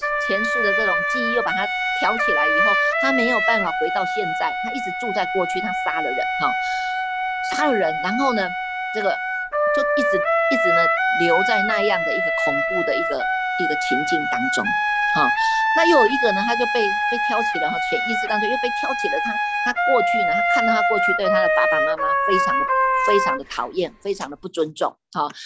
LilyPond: \new Staff \with { instrumentName = "trumpet" } { \time 4/4 \tempo 4 = 82 d''2 fis''4 d''4 | e''4 fis''2.~ | fis''1~ | fis''4 d''4 e''4 fis''4 |
e''2 fis''2 | gis''4 a''4 gis''2 | fis''4 gis''2 f''4~ | f''4 dis''4 cis''4 c''4 | }